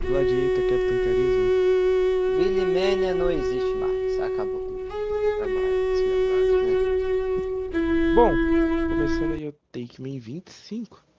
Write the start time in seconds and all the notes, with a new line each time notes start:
0.03 F#4
4.90 G#4
5.44 F#4
7.73 E4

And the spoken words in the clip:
Gladiator Captain Carisma? Billy Mania não existe mais, acabou. Jamais, jamais. É. Bom, começando aí o Take Me 25,